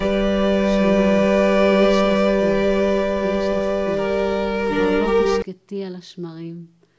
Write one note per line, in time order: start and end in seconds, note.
0.00 5.41 G3
0.00 4.69 G4
0.00 3.96 B4
0.00 4.68 D5
3.96 5.41 A#4
4.69 5.05 D4
4.69 5.42 A#4
5.05 5.41 G4